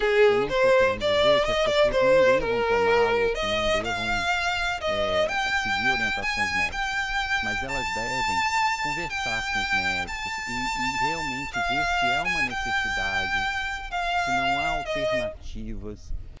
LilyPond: \new Staff \with { instrumentName = "violin" } { \time 4/4 \tempo 4 = 125 gis'4 c''4 d''4 dis''8 d''8 | c''4 ais'2 dis''4 | f''2 dis''4 g''4~ | g''4 gis''4 g''2 |
a''2. g''4~ | g''4 a''2. | f''4. gis''8 g''2~ | g''4 f''2 dis''4 | }